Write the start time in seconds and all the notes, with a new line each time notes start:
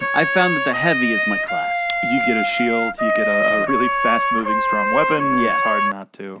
0.00 C#5
0.72 D#5
1.47 F5
2.98 D#5
3.66 C#5
4.44 C5
5.18 C#5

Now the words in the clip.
I found that the heavy is my class. You get a shield. You get a, a really fast moving, strong weapon. Yeah. It's hard not to.